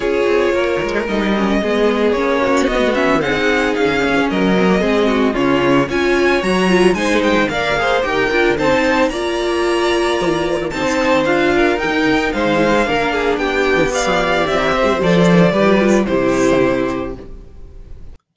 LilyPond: <<
  \new Staff \with { instrumentName = "violin" } { \time 4/4 \tempo 4 = 112 cis''2 dis''2 | cis''4 dis''8 e''8 fis''4 f''4 | dis''2 cis''4 gis''4 | ais''4 gis''8 g''8 f''4 g''4 |
a''4 ais''2. | a''4 f''4 g''4 f''4~ | f''4 g''4 f''4 e''4 | d''2 c''2 | }
  \new Staff \with { instrumentName = "violin" } { \time 4/4 gis'4 ais'2 gis'4~ | gis'8 fis'4. gis'2 | ais'4 gis'8 fis'8 f'4 cis''4~ | cis''4 c''4 d''8 c''8 ais'4 |
c''4 d''2. | c''4. ais'4. c''4 | ais'8 gis'8 g'4 d''4. c''8~ | c''4 b'4 g'2 | }
  \new Staff \with { instrumentName = "viola" } { \time 4/4 f'2 dis'8 cis'8 b4 | cis'4 b8 cis'8 dis'4. cis'8~ | cis'8 c'16 ais16 c'4 cis'4 f'4 | fis'8 f'8 dis'4 ais'8 gis'8 g'8 f'8 |
dis'4 f'2. | dis'4 f'4 dis'2 | d'2 g'2 | a'4 g'8 f'8 e'2 | }
  \new Staff \with { instrumentName = "cello" } { \time 4/4 cis'8 c'8 ais8 gis8 g4 gis4 | ais4 b4 c'4 cis'4 | fis4 gis4 cis4 cis'4 | fis4 gis4 ais4 dis'8 d'8 |
c'4 ais2. | c'4 d'4 dis'4 gis4 | ais4 b2 c'4 | f4 g4 c2 | }
>>